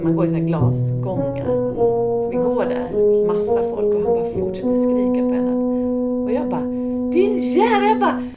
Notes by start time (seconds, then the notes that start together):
0.00 E3
0.59 B2
1.15 C#4
1.44 B3
1.77 A#3
2.32 B3
2.92 G#3
3.47 A#3
3.76 G#3
4.04 A#3
4.35 F#3
4.62 B3